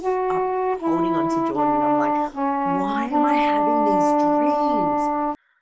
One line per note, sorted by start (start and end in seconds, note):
0.00 0.77 F#4
0.78 1.52 E4
1.52 2.29 D4
2.31 3.07 C#4
3.07 5.35 D4